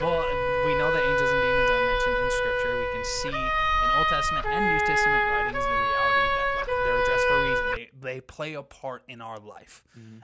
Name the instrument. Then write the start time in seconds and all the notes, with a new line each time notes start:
oboe
0.00 B4
3.32 D#5
4.44 G#4
5.53 C#5
6.67 B4